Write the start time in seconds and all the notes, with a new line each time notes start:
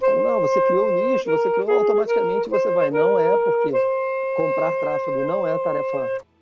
0.00 C5
1.24 A#4
1.64 G#4
2.05 A#4
2.50 C5
2.91 A#4
3.72 C5